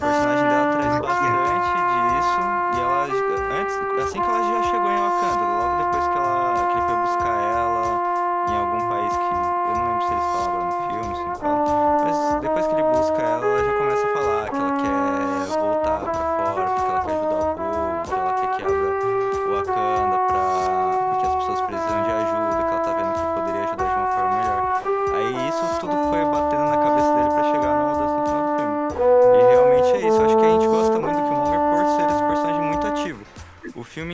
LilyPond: \new Staff \with { instrumentName = "trombone" } { \time 4/4 \tempo 4 = 58 d'4 f'2 g'4 | f'1~ | f'2. d'4 | dis'4 gis'4 cis'4 dis'8 e'8 |
fis'8 dis'8 e'8 fis'8 g'4 fis'4~ | fis'4 e'2 fis'4 | g'8 e'8 d'2. | b4 a4 d'2 | }